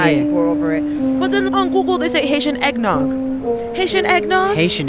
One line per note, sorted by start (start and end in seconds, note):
0.00 0.96 D4
0.96 1.93 C4
1.93 2.89 B3
2.92 3.40 C4
3.43 3.88 A#3
3.88 4.85 G#3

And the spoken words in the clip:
ice yeah. you pour over it. But then on Google they say Haitian eggnog. Haitian eggnog? Haitian